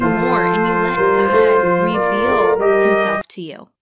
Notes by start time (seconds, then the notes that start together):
0.00 F3 F4 A4 C5
0.96 G3 A#4
1.26 A3 C5
1.61 F3
1.91 A#3 A#4 D5
2.28 A3
2.58 G3 G4 D#5